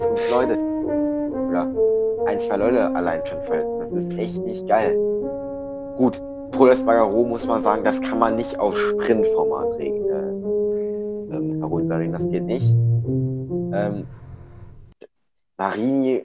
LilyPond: \new Staff \with { instrumentName = "tuba" } { \time 4/4 \tempo 4 = 138 ais4 dis'4 d'4 c'4 | a4 ais4 c'4 cis'4 | ais4 f4 fis4 gis4 | cis'2. c'4 |
cis'4 c'8 ais8 c'4 cis'4 | gis4 a4 ais8 gis8 g4 | gis2 dis4 e4 | f4 ais,4 c4 f4 | }